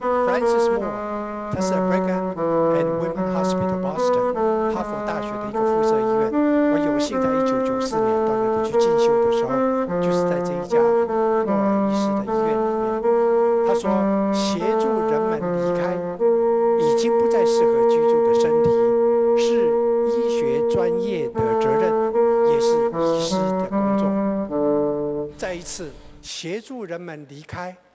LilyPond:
\new Staff \with { instrumentName = "bassoon" } { \time 4/4 \tempo 4 = 76 b8 ais8 gis4 fis4 e4 | fis4 b8 a8 gis4 a4 | d'4 c'4 a4 ais4 | c'8 f4 ais8 a8 g4 a8~ |
a8 ais4 g4 a4 f8~ | f8 ais2.~ ais8~ | ais2. a4 | ais4 e8 fis8 g4 d4 | }